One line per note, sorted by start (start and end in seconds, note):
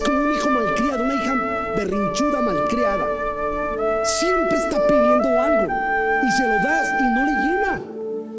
0.00 0.91 D5
0.91 1.86 E5
1.90 3.77 D5
3.77 4.72 E5
4.73 5.19 D5
5.19 5.66 E5
5.67 7.78 G5